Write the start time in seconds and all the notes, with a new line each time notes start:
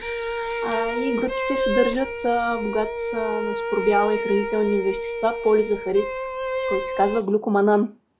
0.00 A#4
1.28 C5
1.97 A#4
5.93 C5